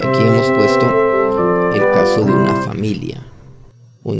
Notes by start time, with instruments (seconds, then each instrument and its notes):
0.00 tuba C3, trombone C4, horn G4, trumpet E5
0.46 tuba C4
0.66 tuba B3
0.89 tuba A3, horn A4
1.11 tuba G3
1.36 tuba F3, trumpet D5
1.77 tuba G3, trombone B3, horn G4
1.99 horn F4
2.22 tuba C3, trombone G3, horn E4, trumpet C5